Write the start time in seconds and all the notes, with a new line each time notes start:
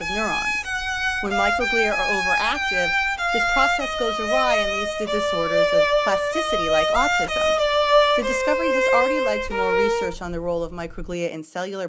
0.00 G#5
0.63 F#5
1.30 F5
1.60 G5
1.90 G#5
2.54 G5
3.17 F5
3.79 D#5
5.07 D5
6.32 D#5
6.95 F5
7.28 D#5
7.58 D5
8.22 C5
9.50 A#4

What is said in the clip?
of neurons. When microglia are overactive, this process goes awry and leads to disorders of plasticity like autism. The discovery has already led to more research on the role of microglia in cellular